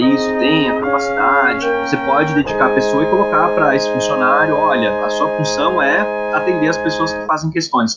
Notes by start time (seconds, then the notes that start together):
0.00 C4 D#4 G#4 D#5
0.82 C#4 F5
1.60 A#3 A#4 G5
2.43 G#3 D#4 C5 G#5